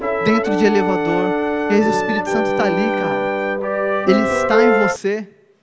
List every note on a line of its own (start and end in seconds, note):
0.00 0.45 C#4
0.00 0.45 E4
0.00 2.26 A4
0.00 0.43 E5
0.43 3.60 D4
0.43 1.81 D4
0.43 1.78 F#5
1.79 2.25 F#3
1.79 2.24 A5
2.25 4.05 G3
2.25 4.07 B4
2.25 3.60 G5
3.62 4.50 G4
3.62 4.07 D5
4.05 4.27 C4
4.05 4.96 C5
4.05 4.49 E5
4.29 4.50 B3
4.49 4.95 A3
4.49 4.95 A4
4.49 4.95 F5